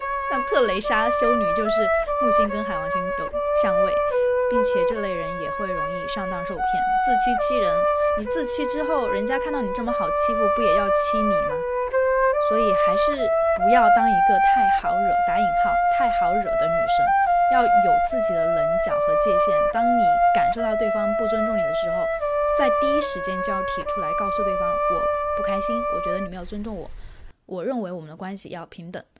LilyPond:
\new Staff \with { instrumentName = "flute" } { \time 4/4 \tempo 4 = 73 cis''4 d''4 e''8 d''8 cis''4 | d''4 b'4 cis''2 | fis''4 d''4 b'2 | d''2 b'8 c''8 d''4 |
e''8 f''8 g''4 f''2 | e''8 f''16 g''16 f''4 e''4 d''4 | f''4 e''2 d''4 | cis''4 d''2. | }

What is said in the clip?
像特蕾莎修女就是木星跟海王星有相位，并且这类人也会容易上当受骗、自欺欺人。你自欺之后，人家看到你这么好欺负，不也要欺你吗？所以还是不要当一个太好惹（打引号）太好惹的女生，要有自己的棱角和界限。当你感受到对方不尊重你的时候，在第一时间就要提出来，告诉对方我不开心，我觉得你没有尊重我。我认为我们的关系要平等。